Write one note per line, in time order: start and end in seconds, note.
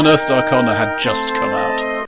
0.00 1.02 D#4
0.00 1.05 A#4
0.00 1.04 G5
1.02 2.05 A3
1.02 2.03 C4
1.02 1.55 C5
1.02 1.80 A5
1.55 2.05 D#5
1.80 2.05 C6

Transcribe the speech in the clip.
Unearthed Arcana had just come out.